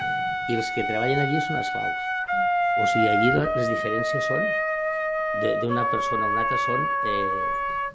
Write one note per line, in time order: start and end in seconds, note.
0.00 2.26 F#5
2.27 3.41 F5
3.43 5.68 D#5
5.68 7.94 C#5